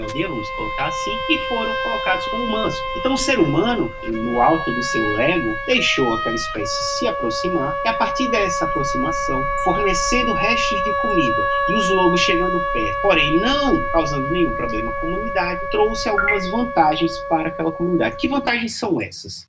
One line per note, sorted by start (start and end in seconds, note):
0.01 4.12 C5
4.12 5.75 C#5
5.75 6.58 D#5
6.58 18.49 C#5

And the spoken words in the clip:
a aldeia, vamos colocar assim, e foram colocados como humanos. Então o ser humano, no alto do seu ego, deixou aquela espécie se aproximar, e a partir dessa aproximação, fornecendo restos de comida, e os lobos chegando perto, porém não causando nenhum problema à comunidade, trouxe algumas vantagens para aquela comunidade. Que vantagens são essas?